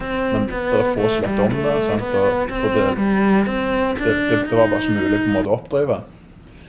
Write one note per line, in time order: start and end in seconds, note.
0.00 0.48 C4
0.50 0.98 B3
0.98 1.22 A3
1.26 1.51 G3
1.52 1.99 A3
1.99 2.48 B3
2.49 2.96 C4
2.96 3.46 G3
3.46 3.95 C4
3.98 4.45 D4
4.45 5.44 D#4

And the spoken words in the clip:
Men det er få som vet om det, sant? og, og det, det, det, det var bare ikke mulig på en måte å oppdrive.